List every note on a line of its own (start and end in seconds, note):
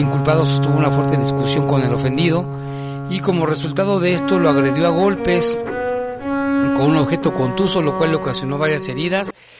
0.00 4.12 C#3
4.12 5.16 C#4
5.16 5.68 A#3
5.68 6.19 B3
6.19 7.21 C#4
7.21 9.28 F#3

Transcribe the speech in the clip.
inculpado sostuvo una fuerte discusión con el ofendido y como resultado de esto lo agredió a golpes con un objeto contuso, lo cual le ocasionó varias heridas